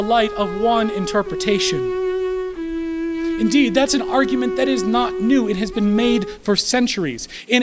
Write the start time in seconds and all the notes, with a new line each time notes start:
0.00 G#4
1.26 F#4
2.56 E4
3.85 F#4
5.72 G#4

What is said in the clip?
light of one interpretation. Indeed, that's an argument that is not new. It has been made for centuries. In